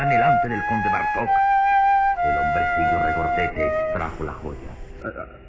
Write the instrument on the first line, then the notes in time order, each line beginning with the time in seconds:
flute
0.00 F5
0.47 G#5
1.25 G5
2.15 F5
3.55 D#5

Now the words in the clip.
anhelante del conde Bartok, el hombrecillo regordete extrajo la joya.